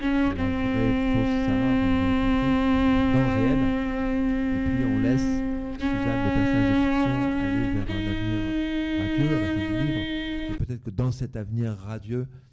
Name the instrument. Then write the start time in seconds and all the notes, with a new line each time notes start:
viola
0.00 C#4
0.36 C4
5.79 C#4
7.88 D#4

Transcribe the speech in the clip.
la, vraie fausse Sarah, enfin vous m'avez compris, dans le réel, et puis on laisse Suzanne, le personnage de fiction, aller vers un avenir radieux à la fin du livre, et peut-être que dans cet avenir radieux,